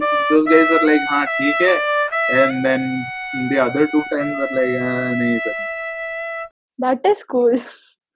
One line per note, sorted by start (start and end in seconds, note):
0.00 0.41 D5
0.45 0.85 E5
0.85 1.26 F#5
1.26 1.67 E5
1.67 2.09 D5
2.11 2.49 E5
2.49 4.17 F#5
4.18 6.49 E5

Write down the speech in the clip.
those guys were like, हाँ ठीक है, and then the other two times were like, ah, नहीं sir. That is cool.